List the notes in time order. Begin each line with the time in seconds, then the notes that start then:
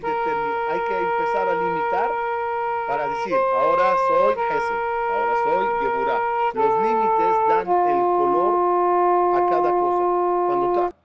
0.02 A#4
3.29 C5
4.35 A#4
6.54 A4
7.62 F4